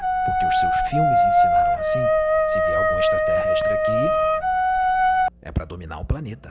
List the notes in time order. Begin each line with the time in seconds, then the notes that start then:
0.00 F#5
0.89 F5
1.76 D#5
4.40 F#5